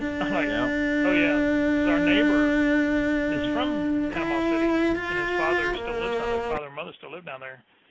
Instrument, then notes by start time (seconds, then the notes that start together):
cello
0.00 D4
4.13 E4
4.95 F4
5.74 A#3